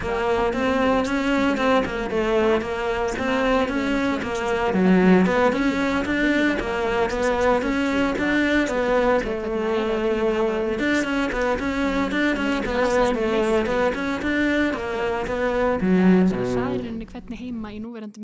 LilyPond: \new Staff \with { instrumentName = "cello" } { \time 4/4 \tempo 4 = 114 ais4 c'4 cis'4 c'8 ais8 | a4 ais4 c'4 cis'4 | ais4 fis4 b8 cis'4 d'8~ | d'8 ais4 b4 cis'4 d'8~ |
d'8 b4 a2~ a8~ | a8 d'8 cis'8 b8 cis'4 d'8 cis'8 | b4 a4 b8 cis'8 d'4 | ais4 b4 fis4 b,4 | }